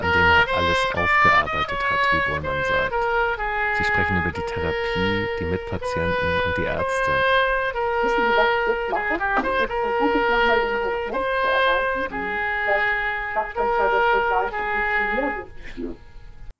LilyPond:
\new Staff \with { instrumentName = "oboe" } { \time 4/4 \tempo 4 = 124 ais'4 c''4 d''4 dis''8 cis''8~ | cis''4 c''4 ais'4 gis'4~ | gis'4 ais'2. | b'2 c''2 |
ais'2~ ais'8 gis'8 g'8 c''8 | ais'2. c''4~ | c''4 gis'2. | ais'2 gis'2 | }